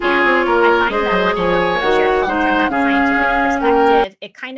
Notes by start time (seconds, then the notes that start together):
0.00 C#4 F4 G#4 C#5
0.24 C4
0.46 A#3 A#4
0.89 G#3 G#4 C5 D#5
1.10 F#3
1.35 F3 C#5 G#5
1.80 D#3 F#4 F#5
2.26 G#3 D#4 C5
2.68 C#3 C#4 G#4 F5
3.16 C#4
3.60 A#3 A#4 G5